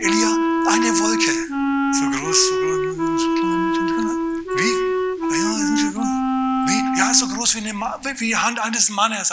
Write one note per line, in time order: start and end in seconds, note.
0.00 1.46 E4
1.46 2.21 C#4
2.21 2.95 F#4
2.95 4.43 E4
4.44 5.16 F#4
5.16 5.54 E4
5.54 5.91 D4
5.94 7.42 C4